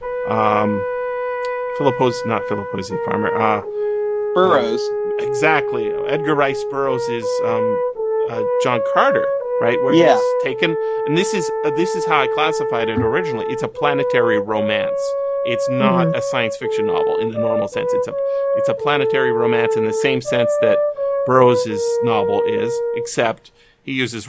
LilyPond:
\new Staff \with { instrumentName = "horn" } { \time 4/4 \tempo 4 = 83 b'1 | ais'4 gis'2.~ | gis'4. ais'8 b'4 a'8 b'8 | cis''4 b'4. a'4.~ |
a'2. b'4 | cis''2. a'4 | d''8 b'8 cis''4 a'2 | d''4 cis''8 b'8 ais'2 | }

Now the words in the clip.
um, Philippos, not Philippo's Farmer, uh, Burrows. exactly. Edgar Rice Burroughs is, um, uh, John Carter, right? Where Yeah. he's taken, and this is, uh, this is how I classified it originally. It's a planetary romance. It's not a science fiction novel in the normal sense. It's a, it's a planetary romance in the same sense that Burroughs' novel is, except he uses